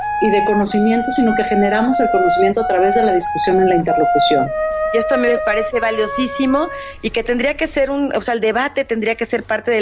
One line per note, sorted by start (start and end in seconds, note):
0.00 0.63 G#5
0.68 1.89 F#5
1.89 2.52 F5
2.56 3.19 F#5
3.20 3.51 G#5
3.51 3.82 F#5
3.86 4.46 F5
4.46 5.71 D#5
5.71 6.97 C#5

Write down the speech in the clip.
y de conocimiento, sino que generamos el conocimiento a través de la discusión en la interlocución y esto a mí me parece valiosísimo y que tendría que ser un, o sea, el debate tendría que ser parte de